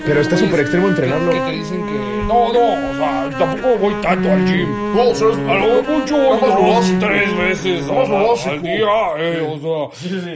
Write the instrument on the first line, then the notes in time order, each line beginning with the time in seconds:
cello
0.00 D#4
0.53 D4
1.06 C4
1.53 G#3
2.56 C#4
3.32 C4
3.59 A#3
3.79 G#3
4.08 F#3
4.58 G#3
5.09 C#3
5.60 C#4
5.84 C4
6.09 A#3
6.32 G#3
6.60 F#3
7.07 G#3
7.60 C#3